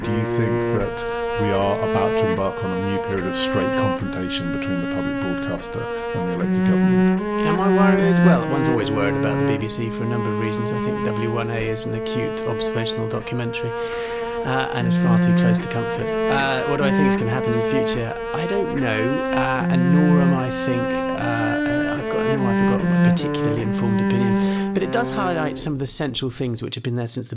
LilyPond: \new Staff \with { instrumentName = "cello" } { \time 4/4 \tempo 4 = 75 ais,4 ais4 a4 ais4 | c'4 cis'2 ais4 | fis4 gis8 fis8 f8 dis8 cis4 | gis2~ gis8 a4.~ |
a8 ais2 f4 ais8 | a8 ais8 g8 a4 ais4 c'8~ | c'8 f4 c'4 d'4 a8 | g8 f8 d8 g4. c4 | }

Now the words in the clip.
Do you think that we are about to embark on a new period of straight confrontation between the public broadcaster and the elected government? Am I worried? Well, one's always worried about the BBC for a number of reasons. I think W1A is an acute observational documentary. Uh, and is far too close to comfort. Uh, what do I think is going to happen in the future? I don't know, uh, and nor am I think uh, uh, I've got nor I've got a particularly informed opinion. But it does highlight some of the central things which have been there since the